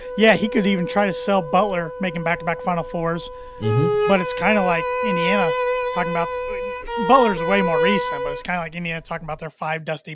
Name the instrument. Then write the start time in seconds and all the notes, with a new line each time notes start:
violin
0.00 B4
3.62 G#4
4.15 B4
6.86 A#4
7.36 B4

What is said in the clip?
yeah, he could even try to sell Butler making back-to-back Final Fours, hmm but it's kind of like Indiana talking about Butler's way more recent, but it's kind of like Indiana talking about their five dusty